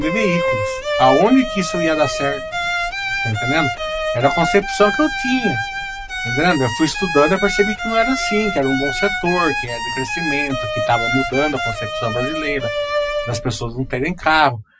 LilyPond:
\new Staff \with { instrumentName = "violin" } { \time 4/4 \tempo 4 = 143 c''2 d''4 dis''4~ | dis''2 f''4 g''4 | f''4 dis''4 f''4 g''4~ | g''2~ g''8 fis''4 ais''8~ |
ais''8 gis''4 fis''4 f''4.~ | f''8 fis''4. gis''4 ais''4 | gis''4 dis''4 f''4 g''8 f''8 | dis''2 d''2 | }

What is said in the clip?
de veículos. Aonde que isso ia dar certo? Tá entendendo? Era a concepção que eu tinha. Tá entendendo? Eu fui estudando e percebi que não era assim, que era um bom setor, que era de crescimento, que estava mudando a concepção brasileira, das pessoas não terem carro.